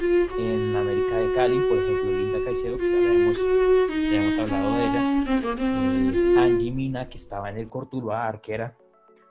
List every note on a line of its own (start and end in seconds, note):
0.00 0.28 F4
0.29 2.79 F#4
2.79 3.34 F4
3.36 3.88 F#4
3.88 4.44 D#4
4.48 5.26 C#4
5.26 5.40 C4
5.42 5.56 A#3
5.57 6.13 C4
6.13 6.68 F4